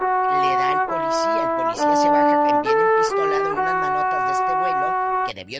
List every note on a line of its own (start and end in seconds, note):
0.00 0.88 F#4
0.88 1.76 E4
1.77 2.64 D4
2.64 3.08 A4
3.10 3.54 G4
3.55 5.31 F#4